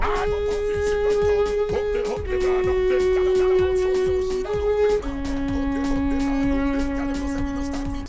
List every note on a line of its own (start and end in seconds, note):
0.02 2.24 G#4
2.26 4.44 F#4
4.44 5.00 G#4
5.01 8.06 C#4